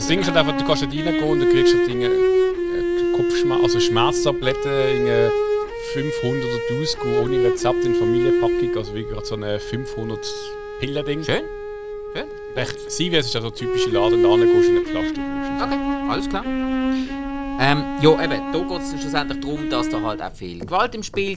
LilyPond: \new Staff \with { instrumentName = "viola" } { \time 4/4 \tempo 4 = 95 cis'4. dis'8 f'4 fis'4 | f'2. gis'4~ | gis'4 ais'2 gis'8 fis'8 | f'2 gis'2~ |
gis'1~ | gis'4. fis'8 f'4. dis'8 | cis'2 c'4 cis'4~ | cis'2. dis'4 | }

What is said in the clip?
Ding ist das halt einfach, du kannst nicht reingehen und du kriegst halt Dinge, äh, Kopfschmerz, also Schmerztabletten, irgendwie 500 oder 1000 ohne Rezept in Familienpackung, also wie gerade so eine 500 Pillen-Ding. Schön. Schön. CVS ist ja der typische Laden, da gehst du eine Pflaster brauchst. Und so. Okay, alles klar. Ähm, ja, eben, da geht es schlussendlich darum, dass da halt auch viel Gewalt im Spiel